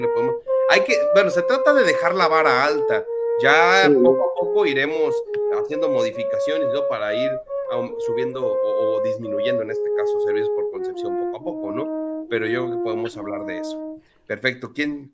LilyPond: \new Staff \with { instrumentName = "horn" } { \time 4/4 \tempo 4 = 137 ais'4 c''4 d''4 c''4~ | c''4 ais'4 a'4 ais'4~ | ais'4 c''4 gis'4 ais'4 | gis'4 c''4 cis''2 |
dis''4 cis''8 c''8 ais'4 c''4~ | c''4 cis''4 gis'2~ | gis'8 fis'8 f'4 dis'2 | f'2 dis'2 | }